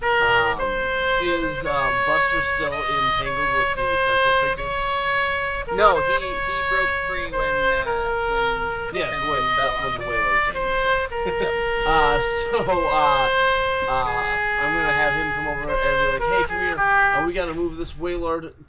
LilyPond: \new Staff \with { instrumentName = "oboe" } { \time 4/4 \tempo 4 = 111 ais'4 c''2 cis''4~ | cis''4 dis''4 cis''4 c''4~ | c''8 cis''2 ais'8 c''8 cis''8~ | cis''4. c''4 ais'4.~ |
ais'8 dis''2 d''4 c''8~ | c''8 ais'2. c''8~ | c''2 gis'2~ | gis'4 c''4 ais'8 gis'8 g'4 | }